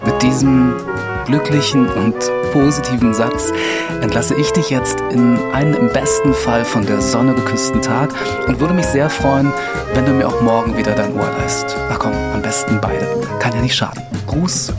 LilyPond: <<
  \new Staff \with { instrumentName = "trumpet" } { \time 4/4 \tempo 4 = 140 cis''4 gis'4 ais'4 b'4 | cis''4 d''2 cis''4 | b'2 c''4 d''4 | e''2 c''4 d''4 |
e''2. f''4 | gis''4 g''4 f''4 dis''4 | cis''4 dis''4 f''2 | fis''4 f''4 dis''8. cis''16 b'4 | }
  \new Staff \with { instrumentName = "horn" } { \time 4/4 f'8 fis'8 gis'4 fis'4 b4 | fis'2 b'4 a'4~ | a'4 gis'4 a'4 g'4~ | g'8 a'8 b'4 a'4. g'8~ |
g'2. gis'8 ais'8 | c''4 ais'4 gis'8 ais'8 c''4 | ais'4 gis'2.~ | gis'2 ais'4 gis'4 | }
  \new Staff \with { instrumentName = "trombone" } { \time 4/4 gis4 cis'4. fis'8 dis'8 e'8 | cis'4 b4 fis'4 e'4~ | e'2. d'4 | c'4 b4 e'4 d'4 |
c'1 | f'8 dis'8 cis'8 dis'8 f'8 g'8 gis'8 fis'8 | f'4 dis'4 cis'2 | dis'4 cis'4 ais4 dis'4 | }
  \new Staff \with { instrumentName = "tuba" } { \time 4/4 cis8 dis8 f4 fis4 gis4 | ais4 b2 cis'8 d'8 | e'4 e4 a4 b4 | c'4 gis4 a4 b4 |
c'2. gis8 g8 | f4 ais8 c'8 cis'4 gis4 | ais4 c'4 cis'2 | c'4 cis'4 g4 gis4 | }
>>